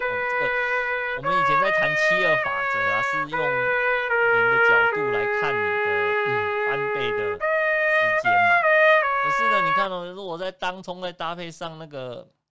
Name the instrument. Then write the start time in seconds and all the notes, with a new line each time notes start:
trumpet
0.00 B4
1.23 C#5
1.64 D#5
2.43 C#5
3.32 B4
4.09 A#4
4.92 G#4
7.40 D#5
8.24 F5
8.62 D#5
9.02 C#5